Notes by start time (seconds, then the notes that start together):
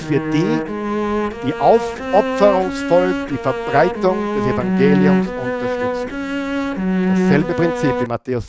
0.00 D#3
0.67 G#3
1.31 A#3
1.98 C4
2.62 C#4
3.30 A#3
3.95 G#3
4.62 F#3
5.25 B3
6.10 C#4
6.76 F#3
7.41 B3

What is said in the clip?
für die, die aufopferungsvoll die Verbreitung des Evangeliums unterstützen. Dasselbe Prinzip wie Matthäus